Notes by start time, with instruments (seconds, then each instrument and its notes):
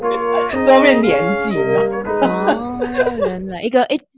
0.00 tuba A#3, trombone F4, horn A#4, trumpet C#5
0.51 tuba C4, trombone D#4, horn G#4, trumpet D#5
1.02 tuba C#4, trombone C#4, trumpet F5
1.50 tuba G3, trombone A#3, horn A#4, trumpet D#5
1.91 trumpet C#5
2.05 tuba G#3, trombone D#4, horn G#4, trumpet B4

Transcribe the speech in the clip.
最后变年纪，你知道吗？哦，原来一个一